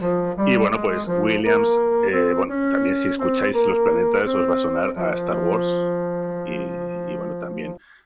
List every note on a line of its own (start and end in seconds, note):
0.00 0.35 F3
0.36 0.72 G3
0.72 1.06 G#3
1.06 1.41 F3
1.44 2.11 A#3
2.11 2.46 C4
2.47 3.18 C#4
3.18 3.52 C4
3.52 4.23 A#3
4.24 4.94 C4
4.95 7.77 F3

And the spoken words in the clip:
Y bueno, pues Williams, eh, bueno, también si escucháis Los Planetas os va a sonar a Star Wars. Y, y bueno, también